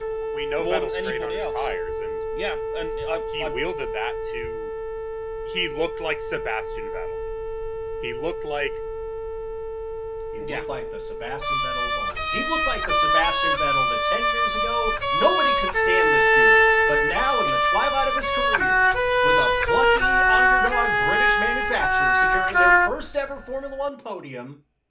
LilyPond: \new Staff \with { instrumentName = "oboe" } { \time 4/4 \tempo 4 = 84 a'1~ | a'1~ | a'1~ | a'1 |
d''4 dis''4 d''8 cis''8 d''4~ | d''4 cis''4 a'2 | d''4. cis''8 fis'8 b'4 ais'8 | fis'4 gis'4. fis'4 f'8 | }